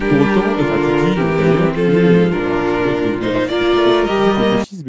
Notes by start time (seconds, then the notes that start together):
0.00 G3 D4 G4 A#4
0.59 D3 F4
1.14 E3 C4 G4
1.75 F3 F4 A4
2.32 A#2 D4 A#4
3.21 D#4 C5
3.47 A#3 F4 A#4 D5
3.76 A3
4.04 G3 G4 D#5
4.36 A#3